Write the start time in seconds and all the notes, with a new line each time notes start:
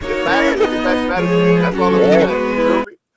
0.01 A#3 D#4 F#4 C#5
0.28 C#4 E4
0.56 B3 D#4 D#5
1.15 F3 G#3 G#4 C#5
1.58 B4
1.72 F#3 C#4 F#4 A4
2.27 G#3 B3 B4
2.56 E4